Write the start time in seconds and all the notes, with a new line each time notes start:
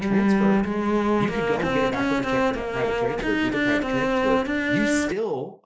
0.00 G3
0.64 G#3
1.28 A#3
1.62 C4
1.93 C#4
2.23 C4
2.54 A#3
3.22 D#4
3.52 D4
3.82 C4
4.45 D4